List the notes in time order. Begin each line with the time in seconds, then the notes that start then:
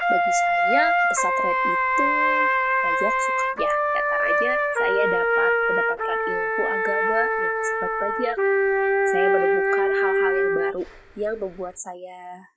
0.00 F5
1.16 C5
3.57 D5
4.75 A#4
5.98 A4
8.37 G4